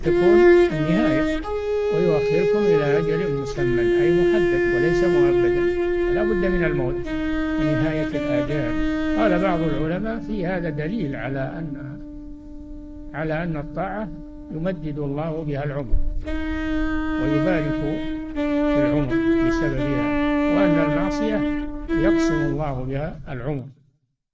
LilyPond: \new Staff \with { instrumentName = "viola" } { \time 4/4 \tempo 4 = 85 f'4 dis'4 gis'2~ | gis'4 f'2.~ | f'2 dis'4. d'8 | dis'2 d'2~ |
d'1~ | d'2. dis'4~ | dis'2 d'4 e'4 | d'2. e'4 | }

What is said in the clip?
تكون النهاية؟ ويؤخركم إلى أجل مسمى أي محدد وليس مؤبدا فلا بد من الموت ونهاية الآجال. قال بعض العلماء في هذا دليل على أن على أن الطاعة يمدد الله بها العمر ويبارك في العمر بسببها وأن المعصية يقسم الله بها العمر